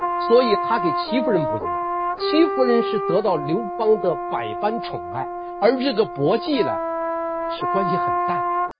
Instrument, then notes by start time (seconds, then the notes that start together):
trombone
0.00 F4
1.06 D#4
1.62 F4
2.17 G4
3.24 F4
6.51 E4
7.60 F4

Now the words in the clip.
所以他给戚夫人不一样，戚夫人是得到刘邦的百般宠爱，而这个薄季呢是关系很淡。